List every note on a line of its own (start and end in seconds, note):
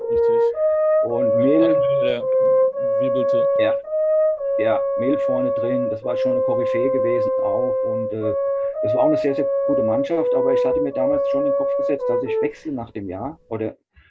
0.00 0.54 A#4
0.54 1.08 D#5
1.09 2.18 C#5
2.18 2.72 C5
2.72 3.81 C#5
3.83 4.37 D#5
4.37 6.01 C#5
6.02 8.20 C5
8.20 8.73 C#5
8.73 9.27 D#5
9.27 10.08 C#5
10.08 10.90 B4
10.90 11.99 C#5
11.99 12.25 B4
12.25 12.53 A4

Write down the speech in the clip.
Richtig. Und Mill. Der wirbelte. Ja. Ja, Mill vorne drin, das war schon eine Koryphäe gewesen auch. Und äh, das war auch eine sehr, sehr gute Mannschaft, aber ich hatte mir damals schon in den Kopf gesetzt, dass ich wechsle nach dem Jahr. Oder,